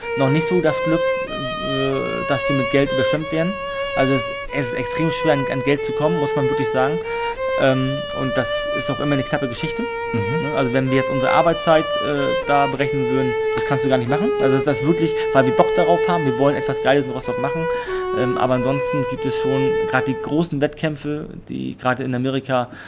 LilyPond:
\new Staff \with { instrumentName = "violin" } { \time 4/4 \tempo 4 = 94 ais'4 c''4 dis''4 cis''4~ | cis''8 c''8 cis''2 b'4~ | b'4 a'2 ais'8 c''8 | d''2. ais'4~ |
ais'4 c''4 d''4 c''8 ais'8 | a'2 gis'4 a'4~ | a'2. b'4 | fis'4 b'4 a'2 | }